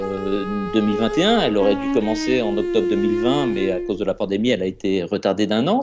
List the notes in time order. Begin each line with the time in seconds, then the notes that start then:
0.00 G#4
1.58 C#4
2.01 D#4
2.40 F4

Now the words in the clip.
2021. Elle aurait dû commencer en octobre 2020, mais à cause de la pandémie, elle a été retardée d'un an.